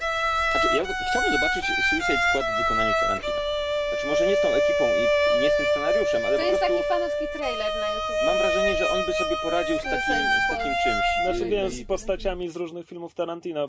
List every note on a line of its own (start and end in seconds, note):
0.00 0.80 E5
0.84 1.61 F#5
1.61 2.00 G5
2.00 2.39 F5
2.39 3.19 E5
3.22 7.41 D5
7.41 9.81 D#5
9.83 10.59 G5
10.59 11.39 F5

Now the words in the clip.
znaczy ja chciałbym zobaczyć Suicide Squad w wykonaniu Tarantino. Znaczy może nie z tą ekipą i, i nie z tym scenariuszem, ale To po jest prostu taki fanowski trailer na YouTube. mam wrażenie, że on by sobie poradził z takim, z takim czymś. Znaczy wiem, z postaciami z różnych filmów Tarantino.